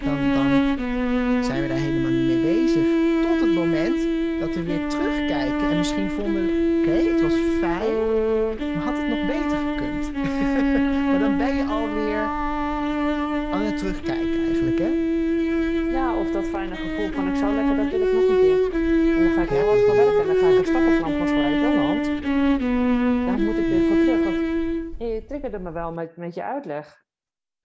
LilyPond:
\new Staff \with { instrumentName = "viola" } { \time 4/4 \tempo 4 = 77 cis'4 b4 e'2~ | e'2 d'2 | e'2 a4 d'4~ | d'4 cis'2 d'4~ |
d'2 e'2~ | e'4. dis'8 cis'4 fis'4 | e'4 gis'4 fis'8 e'8 d'4~ | d'8 cis'8 b4 e'2 | }